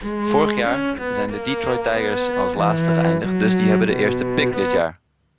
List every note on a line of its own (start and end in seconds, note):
0.02 0.65 G#3
0.65 0.97 C#4
0.98 1.29 B3
1.29 1.93 A#3
1.93 2.57 B3
2.57 3.21 E3
3.23 3.88 F#3
3.89 4.53 B2
4.53 4.81 B3